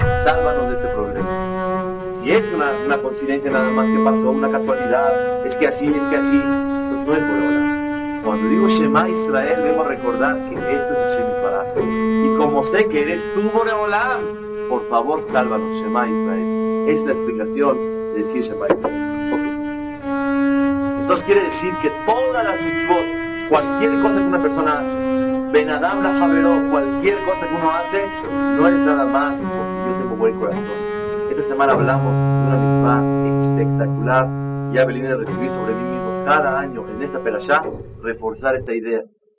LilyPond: \new Staff \with { instrumentName = "double bass" } { \time 4/4 \tempo 4 = 51 b4 fis4 gis4 a4 | b4 cis'4 d'4 a4 | b8 c'8 b4 a4 gis4~ | gis4 a2. |
d'4 cis'4 dis'4 e'4 | cis'4 c'4 cis'4 dis'4 | cis'4 fis4 gis4 cis4~ | cis2 fis2 | }